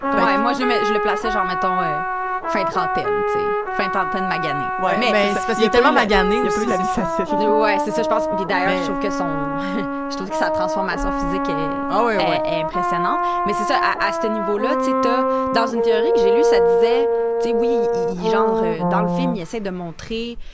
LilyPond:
\new Staff \with { instrumentName = "trombone" } { \time 4/4 \tempo 4 = 99 cis'4 gis'4 fis'2 | e'8 fis'8 gis'4 fis'2~ | fis'2 gis'4 fis'8 e'8 | d'4 dis'4 cis'2~ |
cis'4 dis'4 cis'2 | dis'4 f'2 e'4 | c'2 ais2~ | ais2 a4 f4 | }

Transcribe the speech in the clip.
Fait Ouais, que- moi, je le, mets- je le plaçais, genre, mettons, euh, fin trentaine, tu sais. Fin trentaine maganée. Ouais, mais mais c'est parce il qu'il est tellement magané Il n'y a aussi. pas eu la c'est vie ça. facile. Ouais, c'est ça, je pense. Puis d'ailleurs, Mais- je trouve que son, je trouve que sa transformation physique est, Ah ouais, est- ouais. est impressionnante. Mais c'est ça, à, à ce niveau-là, tu sais, t'as- dans une théorie que j'ai lue, ça disait, tu sais, oui, il, il- genre, euh, dans le film, il essaie de montrer